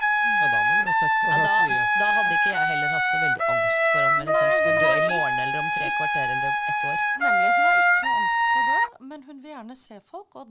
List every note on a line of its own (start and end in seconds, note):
0.00 0.85 G#5
0.86 1.68 A5
1.68 2.52 G#5
2.53 3.37 F#5
3.38 4.23 E5
4.26 5.08 D#5
5.08 7.19 G#5
7.19 8.02 F5
8.02 8.87 A#5